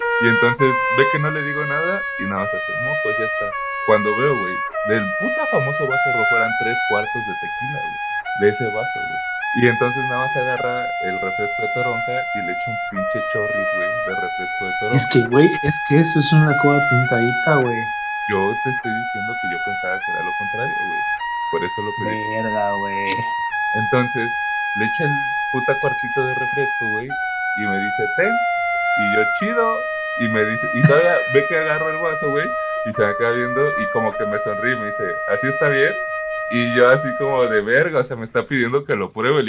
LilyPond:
\new Staff \with { instrumentName = "trumpet" } { \time 4/4 \tempo 4 = 51 ais'8 c''8 cis''4 dis''4 cis''4 | dis''4 f''8 fis''8 gis''4 fis''4 | gis''4 f''2 dis''4 | fis''4 gis''4 f''8 fis''8 gis''4 |
fis''4 gis''4 ais''2 | gis''2. fis''4 | f''4 dis''2. | d''4 dis''2. | }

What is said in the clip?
Y entonces ve que no le digo nada y nada más hace, moco, ya está. Cuando veo, güey, del puta famoso vaso rojo eran tres cuartos de tequila, güey. De ese vaso, güey. Y entonces nada más agarra el refresco de toronja y le echa un pinche chorris, güey, de refresco de toronja. Es que, güey, es que eso es una coba pintadita, güey. Yo te estoy diciendo que yo pensaba que era lo contrario, güey. Por eso lo pedí. Verga, güey. Entonces, le echa el puta cuartito de refresco, güey, y me dice, ten. Y yo, chido. Y me dice, y todavía ve que agarro el vaso, güey, y se me queda viendo y como que me sonríe me dice, ¿así está bien? Y yo así como de verga, o sea, me está pidiendo que lo pruebe el